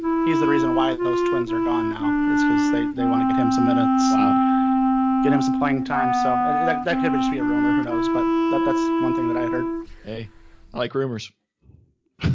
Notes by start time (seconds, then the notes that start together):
0.00 E4
0.96 F4
1.45 E4
1.99 D4
2.93 C4
5.87 B3
6.88 C4
7.35 D4
7.87 E4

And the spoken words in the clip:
he's the reason why those twins are gone now. Is because they they want to get him some minutes. Wow. Get him some playing time. So that that could just be a rumor. Who knows? But that that's one thing that I had heard. Hey, I like rumors.